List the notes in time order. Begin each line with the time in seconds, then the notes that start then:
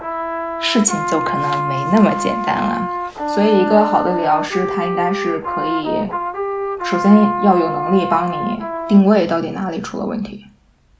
0.00 E4
0.87 F4
3.18 D4
4.50 G4
5.44 F4
5.84 D#4
6.11 F4
6.34 G4
6.79 F4
8.59 E4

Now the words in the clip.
事情就可能没那么简单了。所以，一个好的理疗师，他应该是可以，首先要有能力帮你定位到底哪里出了问题。